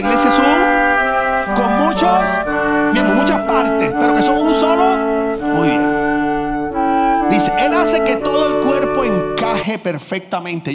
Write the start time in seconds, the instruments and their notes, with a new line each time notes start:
0.00 bassoon B3, clarinet D4, oboe G4, flute F5
0.97 bassoon C4, clarinet C4, flute E5
1.46 bassoon G3, clarinet B3, flute D5
1.92 bassoon F#3, clarinet A3, oboe A4
2.19 oboe G4
2.44 bassoon D3, clarinet D4, oboe F#4
2.94 bassoon G3, oboe B4, flute E5
3.42 bassoon A3, clarinet C#4, oboe A4
3.91 bassoon D3, clarinet D4, flute F#5
4.39 bassoon A3, clarinet C#4, flute E5
5.38 bassoon D3, clarinet D4, flute F#5
6.69 bassoon C#4, clarinet E4, flute G5
7.19 bassoon D4, flute F#5
7.45 clarinet D4
7.69 bassoon A3, flute E5
7.94 clarinet C#4
8.18 bassoon D3, clarinet F#4, flute D5